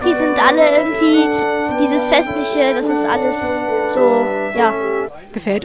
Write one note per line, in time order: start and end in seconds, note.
0.00 0.57 B3
0.00 0.56 F#4
0.00 0.87 B4
0.00 0.57 D5
0.56 1.14 C#4
0.56 1.13 E4
0.56 1.13 E5
0.87 1.68 A4
1.13 2.25 D4
1.13 1.69 D4
1.13 1.70 F#5
1.68 2.25 B3
1.68 2.25 B4
1.68 2.83 G5
2.25 2.80 C#4
2.25 2.82 E4
2.25 3.39 A4
2.80 3.08 D4
2.80 4.53 D4
2.88 3.96 F#5
3.12 3.40 C#4
3.41 3.67 B3
3.41 4.55 B4
3.67 3.95 A3
3.96 4.53 G3
3.96 5.09 E5
4.53 5.09 A3
4.53 5.09 C#4
4.53 4.80 A4
4.80 5.08 G4